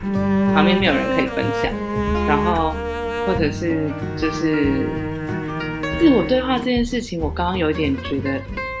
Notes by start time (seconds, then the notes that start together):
0.02 G3
0.85 C4
1.28 A#3
1.70 G#3
2.56 A#3
3.41 D#3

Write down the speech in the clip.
旁边没有人可以分享，然后或者是就是。自我对话这件事情，我刚刚有点觉得，